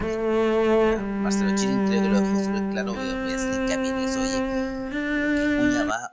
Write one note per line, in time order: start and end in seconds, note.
0.00 0.97 A3
0.97 2.93 G3
2.95 4.91 C4
4.91 5.90 D4